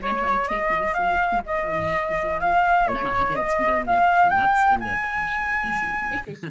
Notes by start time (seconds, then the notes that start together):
0.02 C#5
0.48 D#5
0.93 F5
1.46 D#5
2.40 F5
2.87 C#5
3.35 D#5
3.86 F5
4.29 G5
4.80 G#5